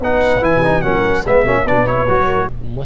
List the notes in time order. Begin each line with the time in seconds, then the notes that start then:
0.00 B3 D#4 B4 F#5
0.41 E3 E4 G#5
0.64 D#4
0.81 F#3 C#4 A#4 F#5
1.23 G#3 B3 B4 E5
1.45 A#3 C#4 C#5
1.64 B3 D4 B4 D5
1.86 E4 C#5
2.08 F#3 F#4
2.26 A#4